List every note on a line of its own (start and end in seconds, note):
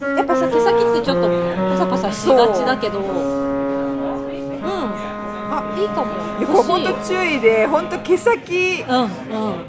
0.00 0.26 C#4
0.27 0.51 C4
0.51 1.02 A#3
1.05 1.55 F3
1.55 2.05 F#3
2.05 3.04 G#3
3.04 4.58 C#3
4.61 8.32 G#3